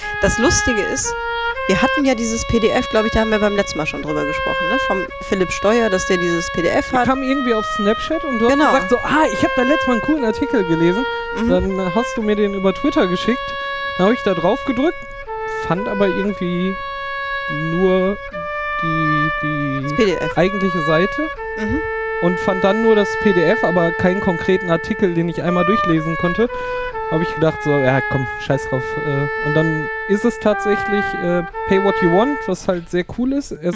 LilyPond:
\new Staff \with { instrumentName = "oboe" } { \time 4/4 \tempo 4 = 59 gis'4 ais'8 c''8 cis''2 | c''4 cis''2 dis''4 | cis''4 c''4 ais'4. c''8 | cis''2. a'8 b'8 |
cis''2 d''4. cis''16 b'16 | cis''4 a'2.~ | a'4 d''8 cis''8 b'8 a'8 gis'4 | a'2 g'4 a'4 | }